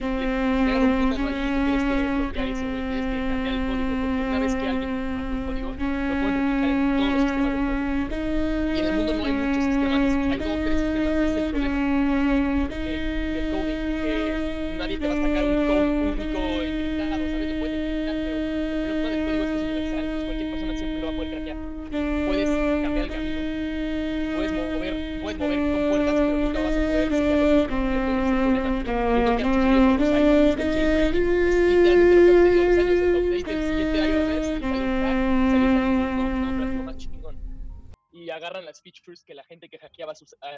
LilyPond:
\new Staff \with { instrumentName = "viola" } { \time 4/4 \tempo 4 = 52 c'4 cis'4 c'2~ | c'4 cis'2 dis'4 | cis'4 dis'4 cis'4 dis'4~ | dis'4 d'4 dis'2~ |
dis'2. d'4 | dis'2 d'4 dis'8 d'8 | c'4 ais8 c'8 d'8 dis'8 f'4~ | f'4 dis'4 c'2 | }